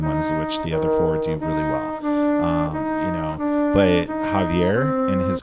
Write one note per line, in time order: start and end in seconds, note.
0.00 0.67 D#4
0.69 1.37 D#3
1.40 2.01 D#4
2.01 2.69 D4
2.72 3.37 D#4
3.37 4.05 D4
4.06 4.74 D#4
4.74 5.39 C4